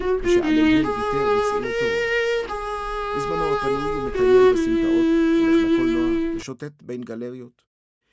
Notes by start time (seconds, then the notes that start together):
0.00 F#4
0.24 F4
0.42 D#4
0.83 G#4
1.63 A#4
2.48 G#4
4.14 F#4
4.54 E4